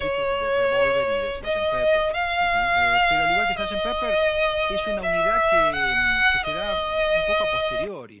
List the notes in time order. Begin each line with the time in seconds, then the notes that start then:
0.00 C#5
1.44 D#5
2.13 F5
3.56 D#5
5.02 E5
5.72 F#5
6.43 D#5